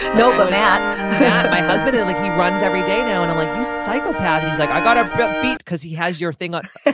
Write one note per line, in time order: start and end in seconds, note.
0.00 0.49 C4
0.00 0.49 D#4
0.00 0.48 G4
0.00 0.51 D#5
0.49 0.73 A#3
0.49 0.97 D4
0.49 5.57 A#4
0.49 0.96 F5
0.74 0.97 G#3
0.96 1.21 G3
0.96 1.94 D#4
0.96 1.93 G5
1.22 1.45 F3
1.45 1.94 D#3
1.93 4.12 A#3
1.93 4.12 D4
1.93 4.10 F5
4.12 4.59 D#4
4.12 4.60 D#4
4.12 4.60 G5
4.59 5.07 D4
4.59 5.08 F4
4.59 5.09 G#5
5.07 5.56 D#4
5.07 5.57 D#4
5.07 5.57 G5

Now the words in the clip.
no, I but Matt, Matt, my husband, and like he runs every day now, and I'm like, you psychopath. And he's like, I got a beat because he has your thing on